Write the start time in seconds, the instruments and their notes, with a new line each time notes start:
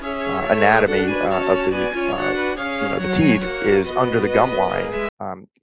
0.00 cello C#4, viola G#4, violin C#5 E5
0.44 cello A3, viola A4
0.67 viola G#4
0.86 cello D4, viola F#4, violin A4 F#5
1.07 violin B4 G#5
1.29 cello C#4, violin C#5 A5
1.71 cello B3, violin D5 G#5
1.93 cello C#4, viola F4, violin C#5
2.14 cello D4, viola F#4, violin F#5
2.35 violin B4
2.55 cello C#4, viola G#4, violin C#5 F5
2.99 cello F#3, viola F#4, violin F#5
3.20 violin G#5
3.39 cello A#3, violin F#5
3.84 cello B3, violin B4 D#5
4.69 cello A#3, viola G#4
4.92 cello G#3, violin E5